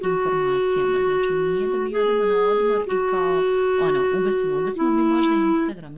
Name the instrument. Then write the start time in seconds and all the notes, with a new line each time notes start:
clarinet
0.00 F#4
1.91 G#4
2.86 F#4
4.75 E4